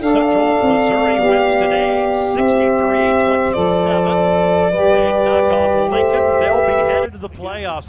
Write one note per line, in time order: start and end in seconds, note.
0.00 0.59 D4
0.00 1.18 A4
0.00 2.38 D5
0.00 2.37 F5
0.61 1.18 C4
1.18 2.36 B3
1.18 3.53 G4
2.37 3.54 C4
2.37 4.71 C5
2.37 3.52 E5
3.52 4.73 F3
3.52 4.71 A4
3.52 5.88 D5
4.71 5.90 G3
4.71 7.06 G4
4.71 5.88 B4
5.90 7.06 A3
5.90 6.49 C5
5.90 7.06 E5
6.50 7.06 B4